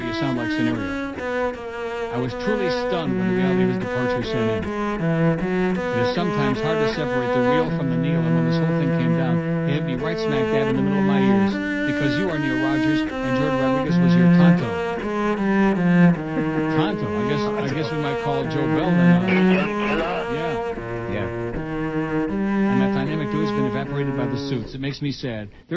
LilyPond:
\new Staff \with { instrumentName = "cello" } { \time 4/4 \tempo 4 = 78 e'8 dis'8 cis'8 b8 ais4 b4 | fis4 b8 a8 gis8 e8 fis8 b8 | gis8 a8 b4 e2~ | e4 a4 g4 d'4 |
dis'4 c'4 f4 ais8 gis8 | g8 f8 dis4 gis4 ais4 | dis8 f8 fis8 gis8 ais4 ais,4 | dis4 g4 gis4 cis4 | }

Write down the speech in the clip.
you sound like scenario. I was truly stunned when the reality of his departure set in. It is sometimes hard to separate the real from the Neil, and when this whole thing came down, it hit me right smack dab in the middle of my ears. Because you are Neil Rogers and George Rodriguez was your Tonto. Tonto. I guess I guess we might call Joe Bell then uh John Killer. Yeah. Yeah. And that dynamic duo has been evaporated by the suits. It makes me sad. There